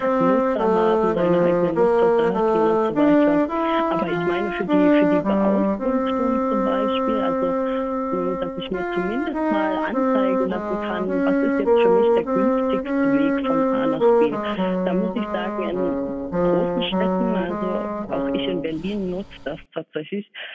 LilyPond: \new Staff \with { instrumentName = "bassoon" } { \time 4/4 \tempo 4 = 103 c'4 a4 f4 ais4 | a4 d'4 e'4 f'4 | d'4 g4 c'2~ | c'2. f'4 |
dis'4 c'4 gis4 cis'4 | ais4 c'4 cis'4 c'4 | ais8 gis8 fis4 gis4 cis4 | f4 fis4 gis4 cis4 | }